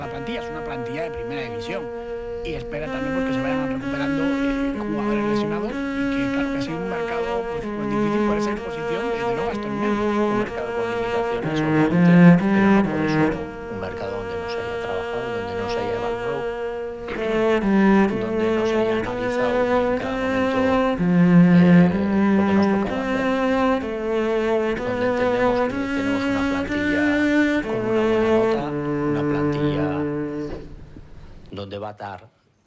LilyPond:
\new Staff \with { instrumentName = "cello" } { \time 4/4 \tempo 4 = 63 ais2. c'4 | cis'4 gis4 cis'4 ais4 | gis4 ais4 gis4 ais4 | dis8 f8 g8 dis8 ais2~ |
ais2 a8 g8 a4 | b4 c'4 f4 g4 | c'4 a4 b4 cis'4 | d'4 a4 d2 | }